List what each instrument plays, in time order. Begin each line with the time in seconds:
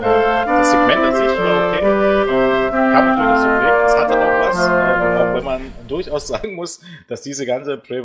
0.00 bassoon A3, clarinet A4, oboe C5, flute F5
0.45 bassoon B3, clarinet D4, oboe D5
0.89 bassoon C4, clarinet E4, flute E5
1.12 clarinet G4, oboe C5
1.34 bassoon F3, clarinet A4, flute D5
1.80 bassoon G3, clarinet G4, oboe B4
2.26 bassoon C3, oboe C5, flute E5
2.70 bassoon C4, clarinet C4, oboe G4
3.15 bassoon A3, oboe F4, flute F5
3.39 flute D#5
3.59 clarinet A#3, bassoon A#3, flute D5
4.05 bassoon D#3, oboe G4, flute C5
4.51 bassoon F3, clarinet A3, oboe F4
4.94 bassoon A#2, clarinet F3, flute D5